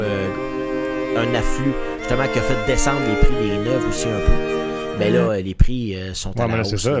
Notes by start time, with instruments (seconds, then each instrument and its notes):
0.00 cello C3, viola D#4, violin G4 C5
1.35 cello C4
1.66 cello A#3
1.98 cello A3, violin C5 F5
2.63 cello A#3, viola D4, violin A#4
2.99 violin G#4
3.30 cello D#3, viola D#4, violin D#5
3.65 violin F4
3.95 viola A#3, violin G4
4.97 cello F3, violin G#4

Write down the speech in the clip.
Euh, un afflux, justement, qui a fait descendre les prix des neuves aussi un peu. Mais là, les prix euh, sont ouais, à c'est ça.